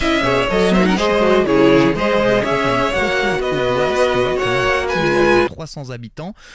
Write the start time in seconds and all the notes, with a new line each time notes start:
0.00 C#4 E4 D#5 E5
0.22 G#4 C#5
0.50 F#3 A4 D#5
0.72 D#4 C5 E5
0.85 A#4 F#5
0.96 G#3 G#4 C5 D#5
1.21 F#4
1.45 C#3 E4 G#4 C#5
1.93 G#3 G#4 C5 D#5
2.42 C#4 C#5 E5
2.92 A#3 F#4 F#5
3.39 B3 B4 D#5
4.35 C#5 F#5
4.42 A#3
4.88 B4 G#5
4.97 G#3 F4